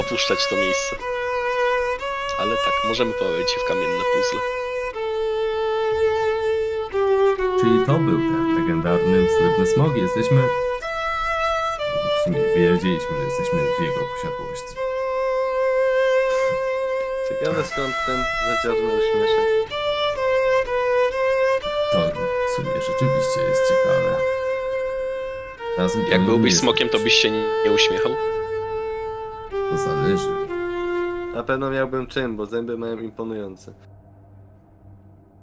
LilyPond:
\new Staff \with { instrumentName = "violin" } { \time 4/4 \tempo 4 = 61 cis''4 b'4 cis''4 b'4~ | b'4 a'2 g'8 fis'8 | e'4 a'4 b'4 e''4 | d''8 a'8 b'2 c''4~ |
c''2 e''4 a'4 | d''8 c''8 b'8 c''8 d''8 b'8 c''4~ | c''2 ais'4 a'4~ | a'2 g'4 f'4 | }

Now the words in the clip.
opuszczać to miejsce. Ale tak, możemy pobawić się w kamienne puzzle. Czyli to był ten legendarny srebrny smog. i Jesteśmy. W sumie wiedzieliśmy, że jesteśmy w jego posiadłości. Ciekawe skąd ten zadziorny uśmieszek. To w sumie rzeczywiście jest ciekawe. Razem Jak byłbyś smokiem, to byś się nie nie uśmiechał? To zależy. Na pewno miałbym czym, bo zęby mają imponujące.